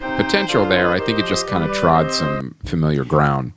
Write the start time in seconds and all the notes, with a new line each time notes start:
0.00 C3 D#4 C5 G5
0.47 D3 F4 F5
0.73 B4
0.95 D#3 G4 C5 D#5
1.21 F3
1.47 G3 B4 D5
1.93 C4 C5 D#5